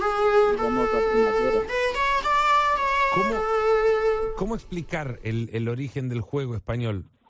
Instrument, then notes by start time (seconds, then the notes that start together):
viola
0.00 G#4
0.58 A4
1.68 B4
1.94 C#5
2.23 D5
2.76 C#5
3.32 A4